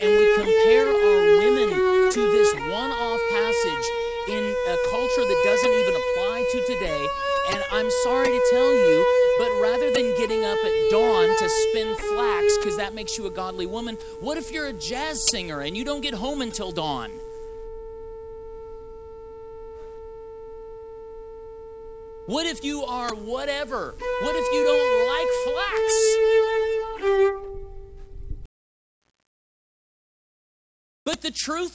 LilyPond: \new Staff \with { instrumentName = "violin" } { \time 4/4 \tempo 4 = 70 gis'8 a'8 gis'4 fis'8 gis'8 ais'4~ | ais'4 b'2. | cis''4 b'2. | a'2 gis'4 a'4~ |
a'1~ | a'1~ | a'1 | b'2 a'4. g'8 | }